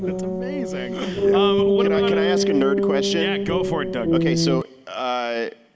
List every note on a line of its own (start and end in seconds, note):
0.00 1.15 F#3
1.15 3.46 G3
3.48 4.02 F#3
4.02 4.60 E3